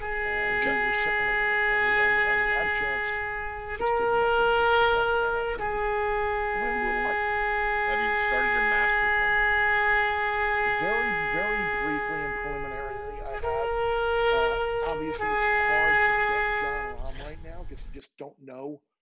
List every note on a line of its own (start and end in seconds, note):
0.00 3.79 G#4
3.79 5.58 A#4
5.58 13.42 G#4
13.42 15.19 A#4
15.19 16.98 G#4